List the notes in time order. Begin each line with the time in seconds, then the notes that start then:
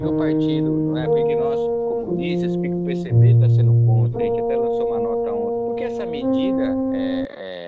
0.00 D#3
1.03 A#3
2.07 F3
3.09 A#2
4.14 A#3
6.20 C4